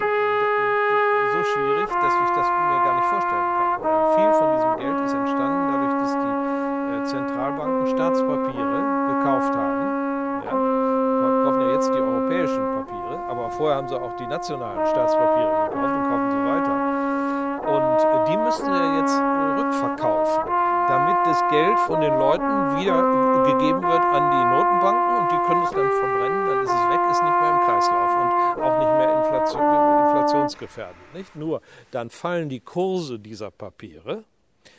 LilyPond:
\new Staff \with { instrumentName = "trombone" } { \time 4/4 \tempo 4 = 63 gis'2 f'2 | dis'4 cis'2. | c'4 cis'2 c'4~ | c'4. f'2 dis'8~ |
dis'8 cis'2 dis'4 cis'8~ | cis'4 dis'8 f'4. dis'8 cis'8 | c'4 f'2 g'4 | f'2 dis'4 d'4 | }